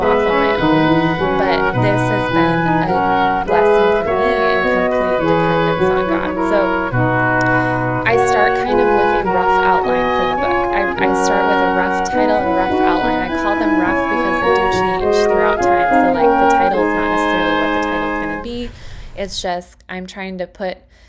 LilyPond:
<<
  \new Staff \with { instrumentName = "flute" } { \time 4/4 \tempo 4 = 104 e''4 fis''2. | gis''4 fis''4 e''2 | dis''4 cis''2. | b'2 fis''4 gis''4 |
ais''4 gis''2 fis''4~ | fis''2. gis''4~ | gis''4 ais''4 dis''4 f''4 | g''4 gis''2. | }
  \new Staff \with { instrumentName = "oboe" } { \time 4/4 b'2~ b'8 ais'8 b'4~ | b'4 ais'4 b'4 cis''4~ | cis''8 b'2~ b'8 ais'4 | fis'2 cis''4 b'4 |
ais'4 dis''4 cis''8 gis'8 ais'4~ | ais'4 b'2. | cis''2 c''8 ais'8 gis'4 | ais'4 c''2. | }
  \new Staff \with { instrumentName = "saxophone" } { \time 4/4 b8 cis'8 dis'4 cis'4 dis'4 | e'8 dis'8 cis'4 gis'4 fis'4~ | fis'4 gis'4 fis'8 e'16 dis'16 e'4 | dis'2 fis'4 f'4 |
fis'2 f'4 cis'4~ | cis'4 dis'8 e'8 fis'8 dis'8 e'4~ | e'4 fis'2 f'8 dis'8 | cis'4 dis'2. | }
  \new Staff \with { instrumentName = "tuba" } { \time 4/4 gis4 dis8 e8 fis4 b,4 | e4 fis4 gis4 ais4 | b4 e4 fis2 | b,2 ais4 gis4 |
fis4 b4 cis'4 fis4~ | fis4 b8 cis'8 dis'8 b8 e'8 dis'8 | cis'8 b8 ais8 fis8 gis4 cis'8 c'8 | ais4 gis2. | }
>>